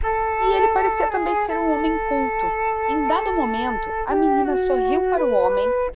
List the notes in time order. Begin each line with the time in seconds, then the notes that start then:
0.02 A4
1.10 G#4
1.48 A4
4.08 G4
4.44 F#4
5.16 B4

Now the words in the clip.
E ele parecia também ser um homem culto. Em dado momento, a menina sorriu para o homem